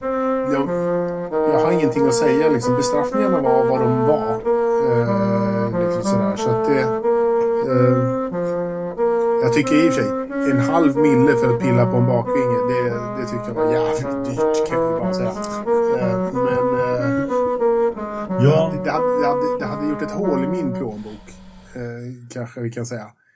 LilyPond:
\new Staff \with { instrumentName = "bassoon" } { \time 4/4 \tempo 4 = 92 c'4 f4 dis4 ais4 | b8. c'8 ais8 a4 ais4 g16~ | g8. f8 g8 a4 ais4 c'16~ | c'8. f4 ais4 c'4 cis'16~ |
cis'8. ais4 fis4 b4 gis16~ | gis8. dis8. cis8 dis8 e8 fis8 gis8 | ais8 fis8 b4 cis'8 b8 ais8 gis8 | fis4 b4 gis4 fis4 | }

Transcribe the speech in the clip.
Jag, jag har ingenting att säga liksom. Bestraffningarna var vad de var. Eh, liksom sådär. Så att det... Eh, jag tycker i och för sig, en halv mille för att pilla på en bakvinge, det, det tycker jag var jävligt dyrt kan jag ju bara säga. Eh, men eh, Ja, det, hade, det, hade, det hade gjort ett hål i min plånbok, eh, kanske vi kan säga.